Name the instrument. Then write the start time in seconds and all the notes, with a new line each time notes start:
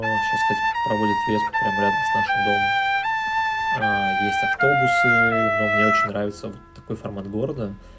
trumpet
0.02 A5
0.74 A#5
1.52 A5
2.28 G5
3.03 A5
3.80 G5
4.58 F5
5.31 E5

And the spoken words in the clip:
Сейчас, а, кстати, проводят ветку прямо рядом с нашим домом. А, есть автобусы, но мне очень нравится вот такой формат города,